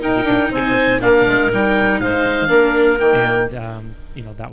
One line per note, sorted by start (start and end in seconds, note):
0.00 0.99 D#4
0.00 0.23 D#4
0.00 0.50 A#4
0.00 0.52 G5
0.23 0.48 D4
0.50 1.01 C4
0.50 1.00 C5
0.50 1.02 G#5
1.01 1.26 A#3
1.01 1.50 D4
1.01 2.00 A#4
1.01 1.51 F5
1.26 1.51 G#3
1.51 2.02 G3
1.51 2.47 D#4
1.51 2.00 G5
2.00 2.48 G#3
2.00 2.49 C5
2.00 2.99 F5
2.47 2.98 A#3
2.47 2.97 D4
2.47 3.48 A#4
2.99 3.49 D#3
2.99 3.48 A#3
2.99 3.49 G5